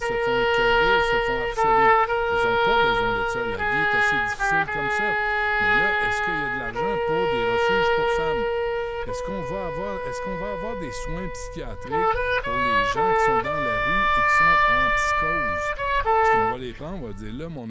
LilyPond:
\new Staff \with { instrumentName = "oboe" } { \time 4/4 \tempo 4 = 116 ais'2. a'4 | ais'2. gis'4~ | gis'8 g'8 gis'2.~ | gis'4 ais'2.~ |
ais'4. b'2~ b'8~ | b'2. a'8 b'8 | cis''4 a'4 d''2~ | d''2~ d''8 cis''8 a'4 | }